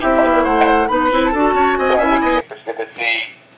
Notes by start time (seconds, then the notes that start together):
0.00 C4 E4 G4 E5
0.23 B3
0.43 A3 C5 F#5
0.87 B3 D#4 B4 B5
1.11 C4 E4
1.24 A5
1.31 D4 F#4 A4
1.53 C#4 C#5
1.76 C4 D#5 G#5
1.97 C#4 E4 E5
2.20 B3 D#5